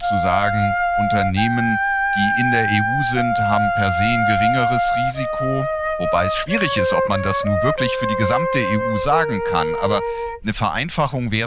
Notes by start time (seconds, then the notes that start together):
0.00 F5
1.35 G5
3.15 F5
5.14 D#5
6.48 C#5
6.76 C5
7.11 C#5
7.43 D#5
7.77 C5
9.09 A#4